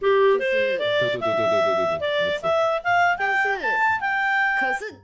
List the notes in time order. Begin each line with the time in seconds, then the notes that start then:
0.01 G4
0.39 C5
0.79 D5
1.20 E5
2.00 D5
2.42 E5
2.83 F5
3.17 G5
3.61 A5
4.00 G5